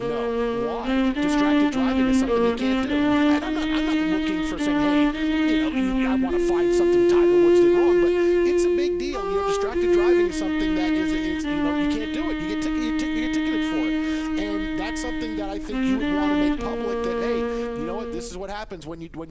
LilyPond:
\new Staff \with { instrumentName = "viola" } { \time 4/4 \tempo 4 = 105 ais4. c'8 d'4 c'4 | ais8 c'8 d'4 dis'2 | d'4 dis'4 c'4 f'4~ | f'1 |
g'4 f'4 dis'2 | d'4 dis'2.~ | dis'2.~ dis'8 c'8 | d'4 ais2. | }